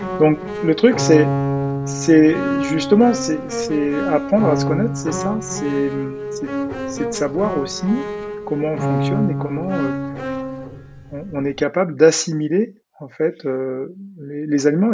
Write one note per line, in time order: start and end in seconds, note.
0.00 0.45 F#3
0.45 0.91 G#3
0.94 2.31 C#3
2.31 3.00 C#4
3.02 3.48 C4
3.49 3.68 A#3
3.68 3.90 G#3
3.90 4.36 C#4
4.38 5.07 C#3
5.10 5.54 F#3
5.54 6.46 G#3
6.46 6.69 C#4
6.72 6.95 C4
6.96 7.13 A#3
7.13 7.36 G#3
7.42 7.86 F#3
7.86 8.78 G#3
8.78 9.69 C#3
9.69 10.15 C#4
10.18 10.64 C4